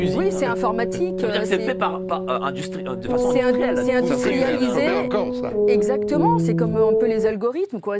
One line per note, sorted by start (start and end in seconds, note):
0.00 3.06 F#3
3.07 5.51 B3
5.51 6.12 G#3
6.12 6.72 E3
6.72 7.33 A3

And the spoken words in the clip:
usine. Oui, c'est informatique. Euh, c'est fait par, par, euh, industrie, euh, de façon industrielle. c'est industrialisé. ça fait encore ça. Exactement, c'est comme un peu les algorithmes, quoi.